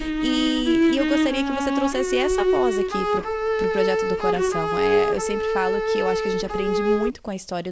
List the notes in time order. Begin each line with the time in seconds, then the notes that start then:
0.00 D#4
0.65 E4
0.97 D#4
1.28 C#4
1.92 F#4
2.90 G#4
3.24 A4
4.19 G#4
4.37 F#4
4.51 G#4
5.17 A4
6.49 G#4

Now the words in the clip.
E, e eu gostaria que você trouxesse essa voz aqui pro para o projeto do coração. É, eu sempre falo que eu acho que a gente aprende muito com a história